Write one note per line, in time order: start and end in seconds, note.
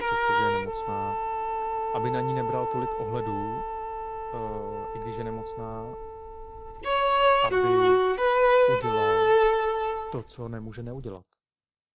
0.00 0.65 A#4
0.65 6.81 A4
6.84 7.51 C#5
7.51 8.17 F#4
8.17 8.81 B4
8.81 10.14 A4